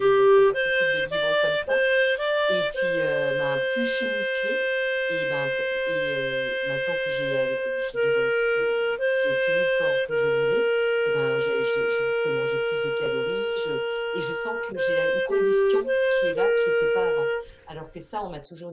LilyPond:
\new Staff \with { instrumentName = "clarinet" } { \time 4/4 \tempo 4 = 110 g'4 c''4 d''4 c''4 | d''4 c''2.~ | c''1~ | c''2~ c''8 ais'4.~ |
ais'8 c''2 ais'4.~ | ais'1~ | ais'2. c''4 | g'4 c''4 ais'2 | }